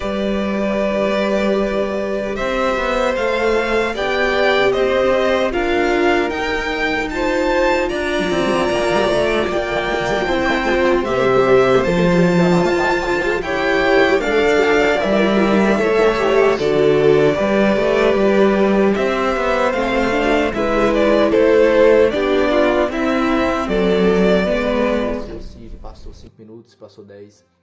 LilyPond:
<<
  \new Staff \with { instrumentName = "violin" } { \time 4/4 \tempo 4 = 76 d''2. e''4 | f''4 g''4 dis''4 f''4 | g''4 a''4 ais''2 | g''2 e''4 a''4~ |
a''4 g''4 f''4 e''4~ | e''4 d''2. | e''4 f''4 e''8 d''8 c''4 | d''4 e''4 d''2 | }
  \new Staff \with { instrumentName = "violin" } { \time 4/4 b'2. c''4~ | c''4 d''4 c''4 ais'4~ | ais'4 c''4 d''2~ | d''4 c''2.~ |
c''4 cis''4 d''2 | cis''4 a'4 b'2 | c''2 b'4 a'4 | g'8 f'8 e'4 a'4 b'4 | }
  \new Staff \with { instrumentName = "viola" } { \time 4/4 g'1 | a'4 g'2 f'4 | dis'4 f'2.~ | f'4 e'8 f'8 g'4 f'4~ |
f'4 g'4 a'4 ais'4 | a'8 g'8 fis'4 g'2~ | g'4 c'8 d'8 e'2 | d'4 c'2 b4 | }
  \new Staff \with { instrumentName = "cello" } { \time 4/4 g2. c'8 b8 | a4 b4 c'4 d'4 | dis'2 d'8 c'8 ais8 a8 | ais4 c'4 c4 f4 |
f'4 e'4 d'4 g4 | a4 d4 g8 a8 g4 | c'8 b8 a4 gis4 a4 | b4 c'4 fis4 gis4 | }
>>